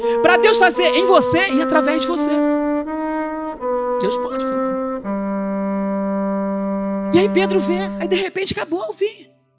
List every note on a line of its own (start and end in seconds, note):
0.00 0.71 A#3
0.72 1.44 B3
1.46 2.14 C4
2.14 2.85 D4
2.85 3.56 D#4
3.59 4.29 B3
4.29 5.00 C4
5.03 8.22 G3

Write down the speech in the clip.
para Deus fazer em você e através de você. Deus pode fazer. E aí Pedro vê, aí de repente acabou o vinho.